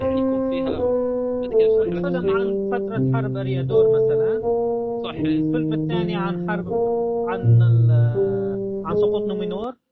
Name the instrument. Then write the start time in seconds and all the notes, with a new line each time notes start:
tuba
0.00 C4
0.77 B3
1.51 A3
1.85 F3
2.22 G3
2.95 C3
3.70 A3
4.42 A#3
5.18 D#3
5.91 F3
6.69 A#3
7.42 A#2
8.13 G3
8.90 G#3